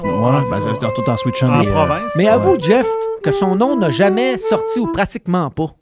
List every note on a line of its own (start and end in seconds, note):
0.02 0.81 B4
0.81 1.61 C5
1.62 2.22 D5
2.22 2.59 C5
2.59 2.78 B4
2.78 3.18 A4
3.20 3.60 G4
3.62 4.00 E4
4.00 4.40 F#4
4.40 4.80 A4
4.80 4.98 E4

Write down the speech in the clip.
Ouais, en- ben, c'est en- tout en switchant en des, euh, province. Mais avoue, Jeff, que son nom n'a jamais sorti ou pratiquement pas.